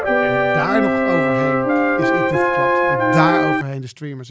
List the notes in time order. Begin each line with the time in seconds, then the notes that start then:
0.00 G4 D5 G5
0.07 B3
0.67 C4 C5 E5
1.64 D4 F5
1.99 E4 G5
2.32 F4 G#5
2.97 D#4 G5
3.27 G4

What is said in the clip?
En daar nog overheen is internet geklapt. En daar overheen de streamers.